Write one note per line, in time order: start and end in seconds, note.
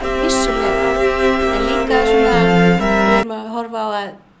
0.00 0.46 C4
0.00 3.23 C4
0.00 1.86 G4
0.00 1.87 E5
0.50 0.95 A#3
0.95 1.41 C4
1.42 1.87 A#3
1.86 2.32 A3
1.86 2.79 A4
1.86 2.80 F5
2.32 2.78 F3
2.79 3.23 G3
2.79 3.23 A#4
2.79 3.23 E5